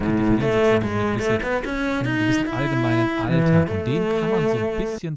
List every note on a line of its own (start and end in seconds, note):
0.00 0.40 A2
0.41 0.81 A3
0.82 1.19 G#3
1.19 1.39 A3
1.42 1.63 B3
1.64 2.05 C#4
2.05 2.45 D#4
2.46 3.27 E4
3.28 3.67 E3
3.67 4.98 A3